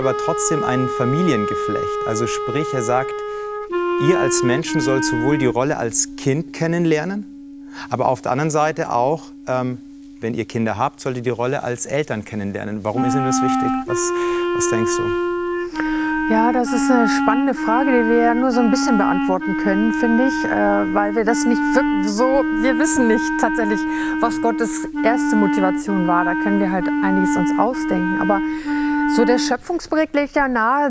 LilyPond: \new Staff \with { instrumentName = "clarinet" } { \time 4/4 \tempo 4 = 65 gis'1 | f'4 dis'4 cis'2~ | cis'1~ | cis'2 c'4 f'4~ |
f'4 dis'4 cis'4 dis'4 | cis'4 dis'2 d'4 | dis'2. d'4 | dis'4 d'4 dis'4 d'4 | }